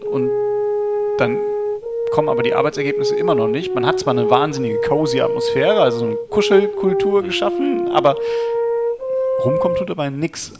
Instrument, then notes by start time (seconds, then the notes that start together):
horn
0.00 G#4
1.82 A#4
2.73 G#4
3.59 F#4
4.02 G#4
4.50 A#4
6.29 G#4
6.72 G4
7.19 F4
8.08 A#4
8.99 C5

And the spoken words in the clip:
und dann kommen aber die Arbeitsergebnisse immer noch nicht. Man hat zwar eine wahnsinnige cozy Atmosphäre, also eine Kuschelkultur geschaffen, aber rumkommt tut dabei nichts.